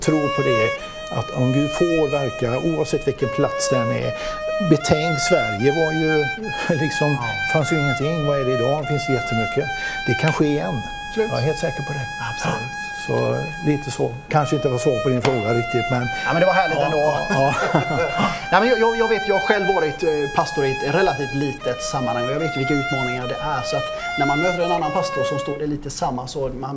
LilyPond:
\new Staff \with { instrumentName = "violin" } { \time 4/4 \tempo 4 = 75 cis''4 dis''2. | cis''4 dis''4 f''4 g''4 | gis''4 g''8 f''8 dis''4 f''4 | g''4 gis''2.~ |
gis''2 dis''4 f''4 | g''4 gis''4 f''4 g''4~ | g''4 gis''2 dis''4 | f''4 dis''4 f''8. dis''16 cis''4 | }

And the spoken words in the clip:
tror på det, att om Gud får verka, oavsett vilken plats den är. Betänk Sverige var ju liksom, ja. fanns ju ingenting. Vad är det idag? Det finns jättemycket. Det kan ske igen. Absolut. Jag är helt säker på det. Absolut. Så lite så. Kanske inte var svar på din fråga riktigt, men... Ja, men det var härligt ja, ändå. Ja, Nej, men jag, jag, vet, jag har själv varit eh, pastor i ett relativt litet sammanhang och jag vet vilka utmaningar det är. Så att när man möter en annan pastor som står det lite samma så man,